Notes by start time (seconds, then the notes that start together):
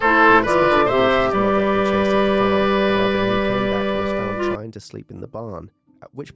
0.00 A3 E4 A4 C5
0.42 E3 F4 B4 D5
0.69 D3
0.85 C3 G4 C5 E5
1.30 G3 B4 D5
4.36 F4